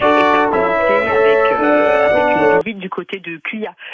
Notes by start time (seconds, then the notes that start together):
0.00 D4 F#4 A4 D5
0.52 C#4 E4 E5
0.78 B4
1.05 A3 A4 C#5
1.58 D4 D5 F#5
1.82 C#4
2.11 B3 D4
2.37 A3 C#5